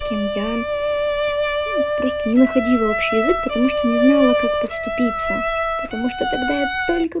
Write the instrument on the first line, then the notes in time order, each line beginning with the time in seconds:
violin
0.00 D5
2.36 E5
3.49 D5
4.70 E5
5.90 F#5